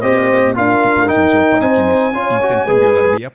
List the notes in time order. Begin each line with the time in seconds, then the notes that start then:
0.00 C4 G4 C5 D#5
0.54 D4 F4 A#4 F5
1.06 D#4 G5
1.60 C4 C5 G#5
2.12 C#4 F4 C#5
2.41 F#4
2.64 G#3 G#4 B4